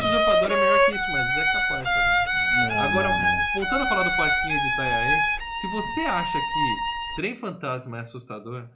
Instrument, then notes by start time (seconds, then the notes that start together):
violin
0.00 D#5
0.49 C#5
0.92 F#5
1.84 F5
2.26 F#5
2.69 G#5
3.61 F#5
4.49 G#5
5.39 A#5